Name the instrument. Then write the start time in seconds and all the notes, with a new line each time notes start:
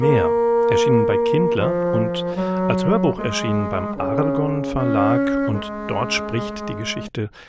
bassoon
0.00 A#3
1.58 F3
2.35 F#3
3.17 G#3
3.96 C#3
4.74 C#4
5.52 G#3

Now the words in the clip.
Meer. Erschienen bei Kindler und als Hörbuch erschienen beim Argon Verlag und dort spricht die Geschichte